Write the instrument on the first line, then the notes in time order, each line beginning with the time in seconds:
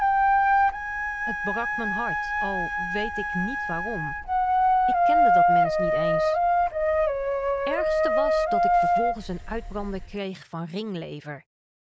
flute
0.00 G5
0.71 G#5
4.24 F#5
4.94 F5
5.65 D#5
6.33 F5
6.71 D#5
7.06 C#5
7.75 D#5
8.45 F5